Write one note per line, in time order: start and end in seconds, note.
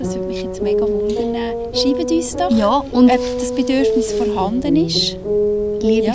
0.01 0.59 F#3
0.59 1.15 G#3
1.15 1.72 A#3
1.72 2.31 B3
2.33 2.91 C#4
2.93 3.78 B3
3.78 4.07 A3
4.07 4.36 G#3
4.39 4.63 F#3
4.63 4.92 E3
4.93 5.22 F#3
5.24 5.82 G#3
5.82 6.09 A3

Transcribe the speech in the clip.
Das würde mich jetzt mega wundern. Schreibt uns doch, Ja, und ob das Bedürfnis vorhanden ist. liebe ja.